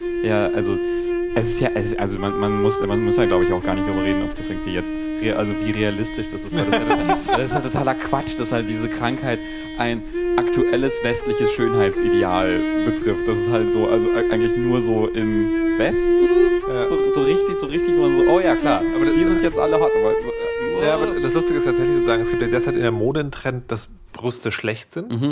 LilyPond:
\new Staff \with { instrumentName = "viola" } { \time 4/4 \tempo 4 = 83 f'2. g'4 | f'4 d'4 dis'2~ | dis'4 d'4 dis'2~ | dis'2 f'4 ais'8 gis'8 |
g'8 f'8 dis'4 f'2~ | f'4 e'4 f'4 g'4~ | g'8 f'4 e'16 d'16 e'4 a'4 | ais'4 f'2. | }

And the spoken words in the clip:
ja, also es ist ja, es ist, also man, man muss, man muss ja, glaube ich, auch gar nicht darüber reden, ob das irgendwie jetzt, also wie realistisch das ist, weil das, ist ja, das, das ist ja totaler Quatsch, dass halt diese Krankheit ein aktuelles westliches Schönheitsideal betrifft. Das ist halt so, also eigentlich nur so im Westen, Ja. so, so richtig, so richtig, wo man so, oh ja, klar, Aber das- die sind jetzt alle hot, aber, Ja, aber das Lustige ist tatsächlich sozusagen, es gibt ja derzeit in der Mode einen Trend, dass Brüste schlecht sind.